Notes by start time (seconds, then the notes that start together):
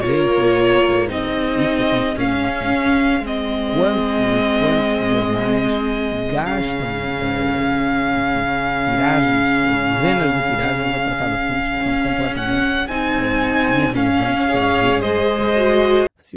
0.00 A#3 F4 A#4 C#5
1.08 C4 D#4 G#4 D#5
2.15 C#4 F5
3.20 G#3 C4
3.26 D#5
6.44 C#3 C#4 F5
11.80 C#4
12.36 F#5
12.87 C4 D#4 G#5
13.92 C#4 F5
14.48 G#4 C#5
15.01 G#3 C5 D#5
15.56 F#4